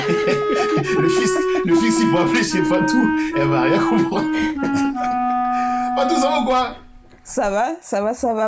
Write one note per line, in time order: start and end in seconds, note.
0.00 0.82 G#4
0.84 1.66 F#4
1.67 2.47 E4
2.47 3.29 D#4
3.29 4.11 E4
4.11 4.52 D#4
4.54 4.92 C#4
4.92 6.56 B3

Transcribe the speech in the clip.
le fisc, le fisc, il faut appeler chez Fatou, elle va rien comprendre. Fatou, ça va ou quoi? Ça va, ça va, ça va.